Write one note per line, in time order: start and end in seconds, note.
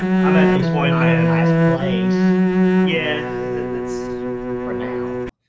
0.00 0.59 F#3
0.61 1.79 E3
1.79 2.91 F#3
2.91 5.27 B2